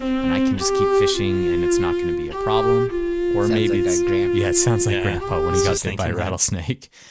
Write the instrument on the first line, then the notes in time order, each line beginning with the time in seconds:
viola
0.00 C4
0.59 G4
1.14 F4
2.32 G4
2.90 F4
5.19 G4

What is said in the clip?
and I can just keep fishing and it's not going to be a problem. Or Sounds maybe like it's our grandpa. yeah, it sounds like Yeah, grandpa when he got bit by a rattlesnake.